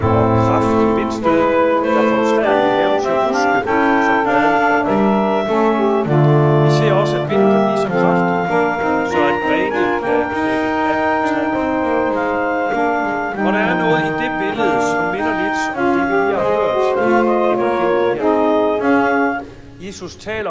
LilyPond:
<<
  \new Staff \with { instrumentName = "clarinet" } { \time 4/4 \tempo 4 = 99 a'2 b'4 c''4 | d''4 e''8 f''8 g''4 f''4 | e''2 d''2 | e''4 f''2 ais''4 |
gis''8 g''2.~ g''8 | f''2 g''2 | f''4 g''4 f''4 dis''4 | f''8 dis''8 cis''4 dis''4 f''4 | }
  \new Staff \with { instrumentName = "saxophone" } { \time 4/4 e'2 b'4. a'8 | g'2 a'2 | ais'4 a'8 g'8 f'2 | g'4 a'4 ais'2~ |
ais'2. c''4~ | c''4 ais'2.~ | ais'2. c''4~ | c''4 ais'4 gis'2 | }
  \new Staff \with { instrumentName = "saxophone" } { \time 4/4 c'2 e'2 | d'4 c'8 d'8 e'4 d'4~ | d'4 cis'4 a2 | ais4 c'4 d'8 dis'8 f'8 dis'8 |
f'8 d'8 dis'2.~ | dis'4 d'4 dis'2 | d'4 dis'4 f'8 g'8 gis'8 fis'8 | f'2 dis'4 cis'4 | }
  \new Staff \with { instrumentName = "double bass" } { \time 4/4 a,4 a4 gis4 a4 | b4 c'4 cis'4 d'4 | g4 a4 d2 | g4 f4 ais8 c'8 d'8 c'8 |
d'8 ais8 dis'4. d'8 c'8 ais8 | gis4 ais8 gis8 g8 f8 dis4 | ais4 dis'4 cis'4 gis4 | a4 ais4 c'4 cis'4 | }
>>